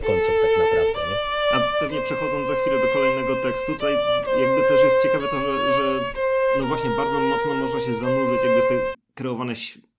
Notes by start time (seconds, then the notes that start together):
0.03 A4
0.94 D5
1.89 C5
3.80 D5
4.25 C5
5.20 C#5
6.14 C5
6.62 A#4
8.03 C5